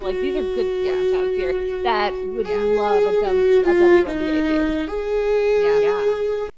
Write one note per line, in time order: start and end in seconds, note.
0.01 2.45 F#4
2.45 3.25 G#4
3.25 3.64 F#4
3.64 4.05 F4
4.06 4.87 D#4
4.87 6.49 G#4